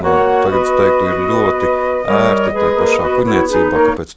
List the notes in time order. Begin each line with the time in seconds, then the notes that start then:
0.00 A#3 F#4 C#5 F#5
0.48 B3 B4 D#5
2.05 G3 A#4 C#5
2.52 G#3 G#4 B4
2.75 A#3
3.00 B3 F#4
3.23 E4 F#4 C#5
3.48 D#4 G#4 B4
3.72 A#3 A#4 C#5